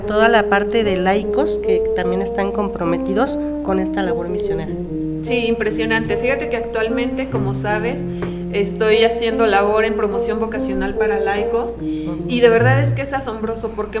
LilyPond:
\new Staff \with { instrumentName = "tuba" } { \time 4/4 \tempo 4 = 148 gis2 cis'4 gis4 | a4 ais2 c'4 | d'4 dis'4 ais8 gis8 g8 f8 | dis4 ais4 dis4 ais4~ |
ais4 c'4 c4 f4~ | f2 ais4 c'8 ais8 | gis4 ais4 c'4 a4 | ais4 dis4 f4 ais,4 | }